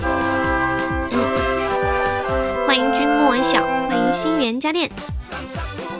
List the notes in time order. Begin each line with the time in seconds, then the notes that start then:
0.00 C3 E4 G4 C5
1.10 C4 G4 C5 E5
1.68 B3 D5 G5
2.22 C4 C5 E5
2.53 B3
2.76 A3 C4 F5
3.05 D4
3.34 E3 E4 G5
3.66 C4
3.87 F3 D4 F5
4.16 A4 E5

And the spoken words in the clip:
嗯，欢迎君莫笑，欢迎心源家电。